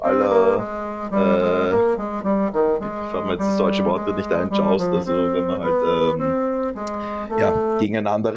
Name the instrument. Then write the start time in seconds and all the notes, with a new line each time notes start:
bassoon
0.03 C4
0.29 A#3
0.57 G#3
1.10 G3
1.39 G#3
1.70 A#3
1.97 G#3
2.23 G3
2.52 D#3
2.79 G#3
3.38 G3
3.94 G#3
4.49 G3
4.77 F3
5.04 C4
5.62 B3
6.18 C4
6.74 G#3
7.28 A3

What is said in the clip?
aller äh, fällt mir jetzt das deutsche Wort gerade nicht ein, Joust, also wenn man halt ähm, ja, gegeneinander